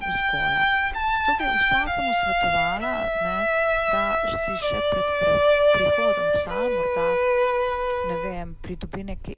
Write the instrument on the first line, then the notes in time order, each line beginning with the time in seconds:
violin
0.00 G5
0.94 A5
1.39 G5
1.86 F5
2.81 E5
4.61 D5
6.50 B4